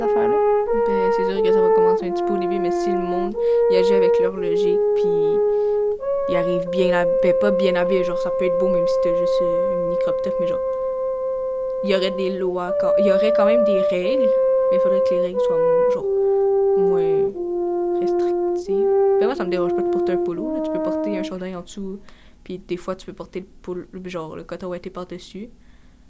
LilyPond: \new Staff \with { instrumentName = "horn" } { \time 4/4 \tempo 4 = 90 gis'4 ais'4 a'4 f'4~ | f'4 ais'4. gis'4.~ | gis'4 cis''4 c''2~ | c''1~ |
c''2. d''4~ | d''4 c''2 b'4 | g'2 f'2 | g'4 f'4. dis'4. | }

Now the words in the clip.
affaires-là? Ben, c'est sûr que ça va commencer un petit peu au début, mais si le monde il agit avec leur logique, puis il arrive bien habillé, ben, pas bien habillé, genre ça peut être beau même si t'as juste euh, un mini crop top, mais genre, il y aurait des lois, il y aurait quand même des règles, mais il faudrait que les règles soient genre moins restrictives. Ben, moi ça me dérange pas de porter un polo, là. tu peux porter un chandail en dessous, puis des fois tu peux porter le polo, genre le coton par-dessus.